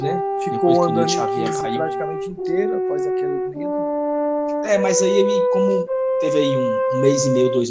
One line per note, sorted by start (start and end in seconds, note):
0.00 2.33 G4
2.37 3.53 F#4
3.53 4.71 D4
4.73 5.87 B4
5.87 7.64 C5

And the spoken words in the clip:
né? Ficou depois andando praticamente inteiro após a queda do Nido, né? É, mas aí ele, como teve aí um, um mês e meio, dois